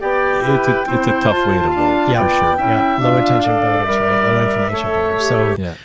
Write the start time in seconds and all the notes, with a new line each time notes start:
0.00 B3 G4 D5 G5
0.41 E4 B4
0.86 C4 E4 C5
1.30 F4 A5
1.70 D4 F5
2.14 B3 D5 G5
2.57 C#4 E4 E5
2.98 D4 F4 F5
3.43 A4 D5
3.84 G3 A#4 E5
4.70 A3 A4 C#5
5.18 G4